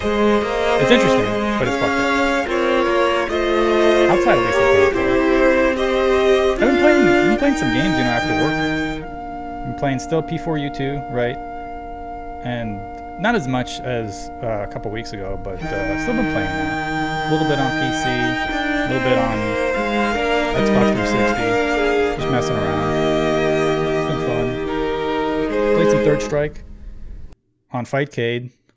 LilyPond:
<<
  \new Staff \with { instrumentName = "violin" } { \time 4/4 \tempo 4 = 73 dis''2 f''4 cis''4 | dis''4 cis''4 c''4 dis''4 | f''4 g''2 f''4~ | f''1~ |
f''2. g''4~ | g''1 | f''4 dis''8 f''4. dis''4~ | dis''2 ais'4 c''4 | }
  \new Staff \with { instrumentName = "violin" } { \time 4/4 c''2 cis''4 f'4 | c''4. ais'16 gis'16 g'4 c''4 | ais'1~ | ais'1~ |
ais'1~ | ais'2. c''4~ | c''8 ais'4 c''8 ais'8 gis'8 g'4~ | g'2. gis'4 | }
  \new Staff \with { instrumentName = "viola" } { \time 4/4 gis'2. ais'4 | f'4. g'8 e'4 g'4 | f'4 dis'2 d'4~ | d'1~ |
d'2. dis'4~ | dis'1~ | dis'8 d'8 dis'4 d'4 ais4~ | ais2 dis'2 | }
  \new Staff \with { instrumentName = "cello" } { \time 4/4 gis8 ais8 c'8 gis8 cis'4 c'8 ais8 | a4 ais4 c'2 | d'4 dis'4 dis4 ais4~ | ais1~ |
ais2. dis4~ | dis2 dis'8 d'8 c'8 ais8 | gis8 ais8 g8 gis8 ais4 dis4~ | dis2. gis4 | }
>>